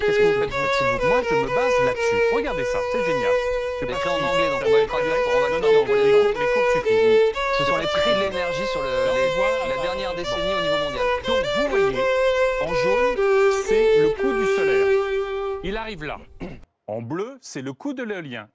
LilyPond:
\new Staff \with { instrumentName = "violin" } { \time 4/4 \tempo 4 = 123 gis'4 cis''4 b'8 ais'8 b'4 | ais'4 b'2. | cis''4. a'8 b'4. a'8 | gis'4 b'4 a'4 cis''4 |
d''4 c''2.~ | c''4 d''4. b'8 c''8 d''8 | g'8 c''4. b'4 g'4 | a'4 g'2. | }